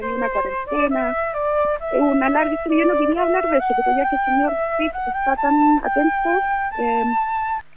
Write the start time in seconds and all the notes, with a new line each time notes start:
0.01 C5
0.66 D5
0.90 E5
1.33 D5
1.79 E5
2.69 D5
3.15 E5
3.59 F#5
4.03 G5
4.47 E5
4.92 F#5
5.13 G5
5.36 A5
5.83 G5
6.70 A5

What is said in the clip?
había una cuarentena, una larga historia, yo no quería hablar de eso, pero ya que el señor Riff está tan atento, eh,